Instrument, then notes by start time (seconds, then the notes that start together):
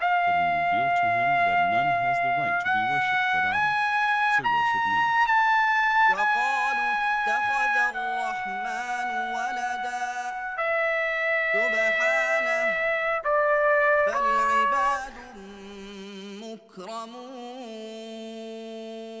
trumpet
0.00 F5
2.64 F#5
3.52 G#5
4.44 A#5
5.27 A5
6.16 G#5
7.93 F#5
10.57 E5
13.24 D5
14.13 C#5